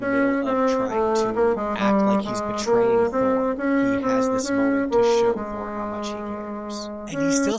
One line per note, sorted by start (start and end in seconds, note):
0.01 0.45 C#4
0.45 0.89 C4
0.89 1.33 A3
1.35 1.55 A#3
1.55 1.77 G#3
1.78 2.23 G3
2.24 2.65 G#3
2.65 3.09 A#3
3.11 3.56 C4
3.57 4.01 C#4
4.01 4.43 C4
4.43 4.87 C#4
4.90 5.34 A#3
5.34 7.11 G#3
7.11 7.52 C#4